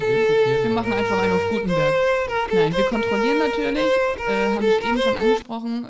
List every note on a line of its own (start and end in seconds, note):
0.00 0.82 A4
0.83 1.66 A#4
1.68 2.27 C5
2.27 2.48 A#4
2.49 2.70 A4
2.72 2.91 C5
2.91 3.74 A#4
3.74 4.16 C5
4.17 4.59 A#4
4.60 4.81 A4
4.81 4.95 A#4
4.95 5.16 C5
5.19 5.40 A4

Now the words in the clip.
Ja, wir kopieren. wir machen einfach einen auf. Gutenberg. Nein, wir kontrollieren natürlich, äh, habe ich eben schon angesprochen,